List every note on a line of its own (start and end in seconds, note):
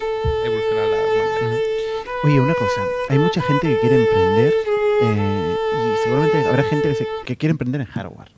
0.00 2.05 A4
2.05 3.09 B4
3.09 3.35 A4
3.39 3.63 B4
3.63 4.65 A4
4.65 5.16 G#4
5.16 7.23 A4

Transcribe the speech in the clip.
evolucionar la humanidad. Ujú. Oye, una cosa. Hay mucha gente que quiere emprender eh, y seguramente habrá gente que, se- que quiere emprender en hardware.